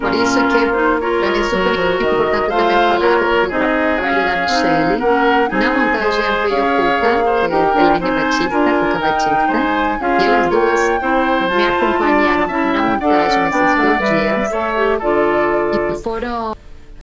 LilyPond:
<<
  \new Staff \with { instrumentName = "flute" } { \time 4/4 \tempo 4 = 120 ais'4. c''8 cis''2 | dis''4 f''4 cis''4 dis''4 | f''2 fis''4 gis''4~ | gis''4 f''2 g''4 |
gis''2 g''4 gis''4 | f''4 g''2 a''4~ | a''4. g''8 fis''4 g''8 fis''8 | e''2 d''2 | }
  \new Staff \with { instrumentName = "oboe" } { \time 4/4 f'2 ais'2~ | ais'4 c''4 ais'4 gis'4~ | gis'2 ais'4 gis'4 | c''4 cis''4. c''8 ais'4 |
c''4 ais'2 c''4 | gis'4 cis''4 c''2 | d''4 e''4 d''2~ | d''4 cis''4 a'2 | }
  \new Staff \with { instrumentName = "clarinet" } { \time 4/4 cis'4. dis'8 f'4 fis'4~ | fis'4 f'2 dis'4 | cis'4 dis'4 cis'4 dis'4 | gis'2. g'8 f'8 |
dis'4 f'4 dis'2 | f'2 e'4 f'4~ | f'4 e'4 a'4 d'4 | b'4 a'8 g'8 f'2 | }
  \new Staff \with { instrumentName = "bassoon" } { \time 4/4 ais,4 ais4. gis8 fis8 f8 | dis4 a4 ais4 c'4 | cis'4 c'4 ais4 c'4 | gis4 cis'4 ais4 dis'8 d'8 |
c'4 d'4 dis'4 gis4 | cis'8 c'8 ais4 c'4 f'8 e'8 | d'4 cis'4 d'8 cis'8 b8 a8 | g4 a4 d2 | }
>>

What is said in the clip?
Por isso que para mim é super importante também falar do trabalho da Michelle. Na montagem veio Cuca, que é Elaine Batista, Cuca Batista, e elas duas me acompanharam na montagem esses dois dias e foram